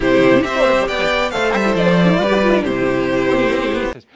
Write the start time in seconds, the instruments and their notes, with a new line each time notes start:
0.00 cello C3, viola E4, violin G4 C5
0.40 cello C4, viola G4, violin E5
0.46 violin C5
0.87 cello B3, violin D5 G5
1.30 cello A3, viola A4, violin C5 F5
1.52 cello G3, violin E5
1.74 cello F3, violin D5
2.19 cello G3, viola G4, violin B4
2.42 viola F4
2.62 cello C3, viola E4, violin G4 C5
3.49 cello C4
3.73 cello B3